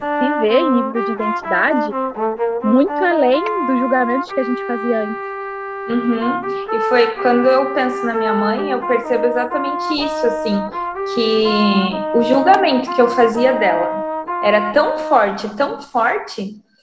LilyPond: \new Staff \with { instrumentName = "trombone" } { \time 4/4 \tempo 4 = 126 d'4 c'4 g'8 f'8 e'8 d'8 | c'8 a8 ais8 c'8 d'8 dis'8 f'4~ | f'4 g'2.~ | g'4 f'8 g'8 a'4 g'4~ |
g'4 a'4 g'8 f'8 dis'4 | f'4 dis'4. f'8 g'4 | f'4 dis'2 f'4 | dis'2 f'4 dis'4 | }